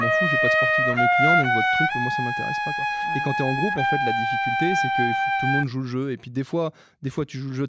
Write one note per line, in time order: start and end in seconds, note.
0.00 0.94 D#5
0.96 1.43 F5
1.43 1.89 F#5
1.89 3.77 G#5
3.77 5.63 G5